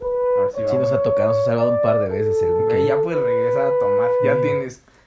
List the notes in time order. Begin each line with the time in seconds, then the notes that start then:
0.00 B4
0.53 C#5
1.56 D5
2.09 A4
3.10 B4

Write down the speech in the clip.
Ahora sí Sí nos ha tocado, nos ha salvado un par de veces el. Güey, ya puedes regresar a tomar. Ya Sí. tienes